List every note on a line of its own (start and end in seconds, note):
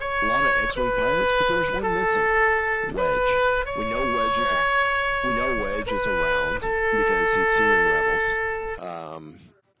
0.00 0.73 C#5
0.75 1.82 B4
1.82 2.92 A4
2.97 3.65 B4
3.65 5.85 C#5
5.86 6.59 B4
6.61 8.78 A4